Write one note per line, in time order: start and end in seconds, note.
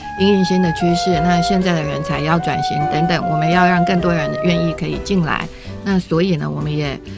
0.00 0.79 G#5
0.79 1.59 F5
1.60 2.37 C#5
2.37 3.17 F#5
3.19 3.98 F5
3.98 4.79 D#5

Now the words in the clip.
因应新的趋势，那现在的人才要转型等等，我们要让更多人愿意可以进来。那所以呢，我们也